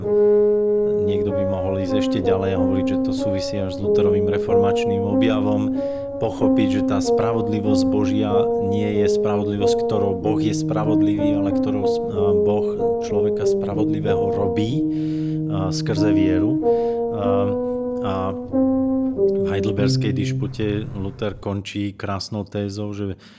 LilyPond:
\new Staff \with { instrumentName = "tuba" } { \time 4/4 \tempo 4 = 94 gis2 cis'4 c'8 ais8 | c'4 cis'4 gis4 ais4 | c'4 cis'4 c'4 ais4 | c'4 ais4 gis4 ais4 |
dis4 dis'8 d'8 c'8 ais8 gis4 | ais8 gis8 g8 dis8 ais4 dis4~ | dis4 dis'4 ais4 b4~ | b4 c'4 g4 c4 | }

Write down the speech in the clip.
niekto by mohol ísť ešte ďalej a hovoriť, že to súvisí až s Lutherovým reformačným objavom, pochopiť, že tá spravodlivosť Božia nie je spravodlivosť, ktorou Boh je spravodlivý, ale ktorou Boh človeka spravodlivého robí skrze vieru. A v Heidelberskej dišpute Luther končí krásnou tézou, že